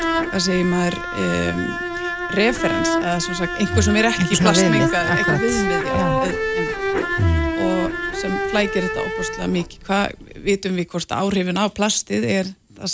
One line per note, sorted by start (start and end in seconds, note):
0.00 0.23 E4
0.24 2.56 F4
2.57 3.01 E4
3.01 4.41 F4
4.43 4.89 E4
4.89 5.35 F4
5.35 5.82 G4
5.82 6.29 C4
6.30 6.73 A4
6.73 6.96 G4
7.01 7.21 F4
7.21 7.90 E4
7.90 8.13 F4
8.13 8.60 G4
8.60 9.53 A4